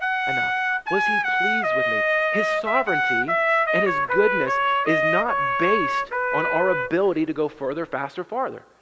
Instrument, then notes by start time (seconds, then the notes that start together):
trumpet
0.00 F#5
0.85 G#5
1.24 F#5
1.63 D#5
2.65 E5
2.86 F#5
3.27 E5
3.66 D#5
3.86 C#5
4.08 B4
4.46 C#5
4.85 D#5
5.27 C#5
6.11 B4